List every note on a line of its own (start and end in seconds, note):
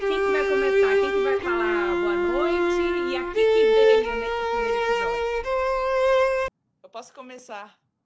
0.00 1.40 G4
1.42 3.34 F4
3.34 4.03 A4
4.03 5.43 A#4
5.44 6.48 C5